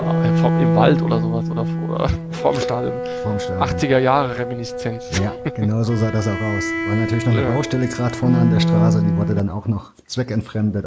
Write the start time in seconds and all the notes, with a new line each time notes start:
0.00 E3
2.35 B3
5.88 E4
8.22 E3